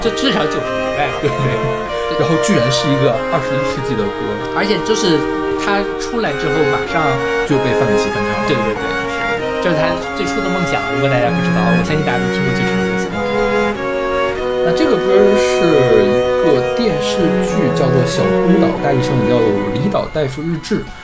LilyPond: <<
  \new Staff \with { instrumentName = "violin" } { \time 4/4 \tempo 4 = 96 dis''2. d''4~ | d''4 c''4 ais'2~ | ais'2 fis''4 f''8 fis''8 | gis''2 fis''8 f''8 dis''4 |
f''2 gis''4 fis''4~ | fis''4 f''4 cis''4 dis''4~ | dis''1 | cis''2 b'2 | }
  \new Staff \with { instrumentName = "viola" } { \time 4/4 ais'4 c''2 ais'4~ | ais'4 gis'2 g'4~ | g'2 gis'4 ais'4 | gis'4 c''4 ais'4. gis'8~ |
gis'2. ais'4~ | ais'4 gis'4 fis'2~ | fis'2. gis'4~ | gis'4 fis'8 e'8 dis'2 | }
  \new Staff \with { instrumentName = "trombone" } { \time 4/4 g'2 f'2~ | f'4 dis'2.~ | dis'2. cis'4 | dis'4 gis'4 cis'4 dis'4 |
cis'1~ | cis'4 b4 cis'4 b4~ | b1~ | b4 ais4 fis2 | }
  \new Staff \with { instrumentName = "cello" } { \time 4/4 dis'8 d'8 c'8 ais8 a4 ais4~ | ais4 c'8 cis'8 dis'2~ | dis'2 c'4 ais4 | c'4 gis4 ais4 c'4 |
cis'2 f4 fis4~ | fis4 gis4 ais4 b4~ | b4 b,4 b8 ais8 gis8 fis8 | e4 fis4 b,2 | }
>>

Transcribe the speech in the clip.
这至少九十年代吧。对对。然后居然是一个二十一世纪的歌，而且就是它出来之后，马上，就被范玮琪翻唱了。对对对，是，就是他最初的梦想。如果大家不知道，我相信大家都听过最初的梦想。OK，那这个歌是一个电视剧，叫做《小孤岛大医生》，也叫《离岛大夫日志》